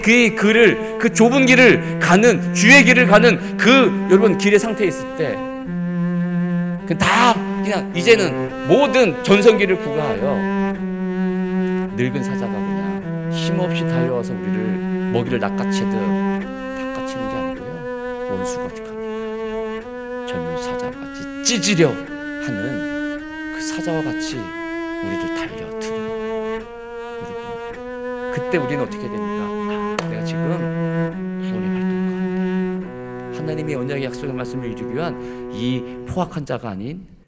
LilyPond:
\new Staff \with { instrumentName = "cello" } { \time 4/4 \tempo 4 = 53 a4 e4 f4 g4 | c'4 f4 g4 c8 c'8 | b8 a8 g8 fis4 g4 e8~ | e8 fis4 g4 c'4 b8~ |
b8 a4 b4 cis'4 d'8~ | d'8 dis'4 e'4 a4 ais8~ | ais8 b4 gis4 e4 fis8~ | fis4 b,2. | }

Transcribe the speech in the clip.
그의 글을 그 좁은 길을 가는 주의 길을 가는 그 여러분 길의 상태에 있을 때다 그냥 이제는 모든 전성기를 구가하여 늙은 사자가 그냥 힘없이 달려와서 우리를 먹이를 낚아채듯 낚아채는 게 아니고요. 원수가 어떻게 합니까? 젊은 사자와 같이 찢으려 하는 그 사자와 같이 우리를 달려드는 거예요. 여러분, 그때 우리는 어떻게 됩니까? 아, 내가 지금 구원의 활동 가운데 하나님의 언약의 약속의 말씀을 이루기 위한 이 포악한 자가 아닌